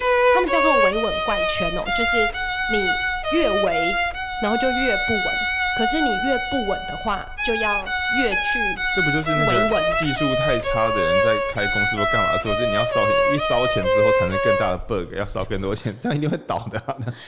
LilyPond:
\new Staff \with { instrumentName = "violin" } { \time 4/4 \tempo 4 = 130 b'4 cis''4 dis''2 | f''4 fis''2 dis''4 | f''4 fis''2.~ | fis''1 |
gis''4 fis''4 gis''4 fis''4 | e''4 dis''8 e''16 fis''16 dis''4 cis''4~ | cis''4 fis''4 e''4 dis''4 | cis''4 dis''4 c''4 cis''4 | }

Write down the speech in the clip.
他们叫做维稳怪圈哦，就是你。越维，然后就越不稳。可是你越不稳的话，就要越去。这不就是那个技术太差的人在开公司或干嘛的时候，就是你要烧一烧钱之后产生更大的 bug，要烧更多钱，这样一定会倒的啊。